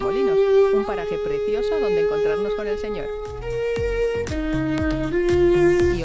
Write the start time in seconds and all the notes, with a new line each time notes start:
0.00 G4
0.84 G#4
3.41 A#4
4.29 D#4
5.11 F4